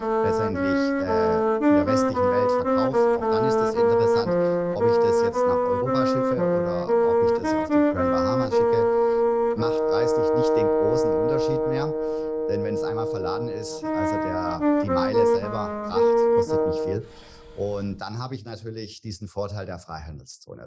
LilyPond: \new Staff \with { instrumentName = "bassoon" } { \time 4/4 \tempo 4 = 113 a4 cis'4 a4 d'8 c'8 | b4 c'8 ais8 a4 ais4 | f4 ais4 b4 c'4 | f4 ais4 dis'8 d'8 c'4 |
ais2 dis2~ | dis1~ | dis2 dis'4. d'8 | c'8 ais8 gis4 ais4 dis4 | }